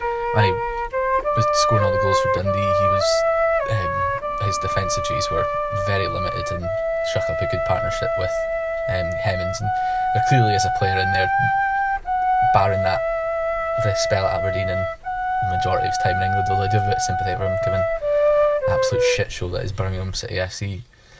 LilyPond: \new Staff \with { instrumentName = "flute" } { \time 4/4 \tempo 4 = 100 ais'4. c''8 d''4 c''4 | d''4 e''4 cis''4 d''4~ | d''2. e''4~ | e''1 |
fis''2 g''2 | fis''4 e''2.~ | e''4 fis''2.~ | fis''4 e''4 d''4 c''8 b'8 | }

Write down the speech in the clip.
when he was scoring all the goals for Dundee, he was um, his defensive duties were very limited and struck up a good partnership with um, Hemmings. And there clearly is a player in there, barring that the spell at Aberdeen and the majority of his time in England. Although I do have a bit of sympathy for him, given absolute shit show that is Birmingham City FC.